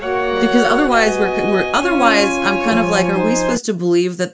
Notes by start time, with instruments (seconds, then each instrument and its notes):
0.00 double bass A#3, saxophone F#4, violin C#5, oboe F#5
0.89 double bass B3, violin D#5, oboe G#5
1.77 double bass C#4, saxophone F4, violin C#5
2.70 double bass F3
3.12 saxophone D#4, violin C5